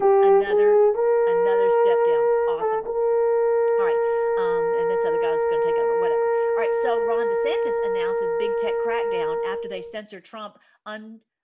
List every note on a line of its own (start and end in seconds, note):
0.00 0.45 G4
0.47 0.94 G#4
0.94 2.60 A#4
2.60 2.84 A4
2.85 9.99 A#4